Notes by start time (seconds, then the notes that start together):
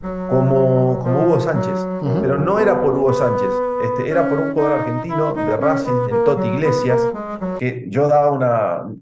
0.02 F#3
1.03 F3
1.53 F#3
2.03 F#2
2.54 B2
3.05 B3
4.08 C#4
4.55 D#4
5.08 E4
5.34 D#4
5.59 C#4
5.83 B3
6.10 A#3
6.35 F#3
6.62 B3
6.87 A#3
7.12 G#3
7.40 F#3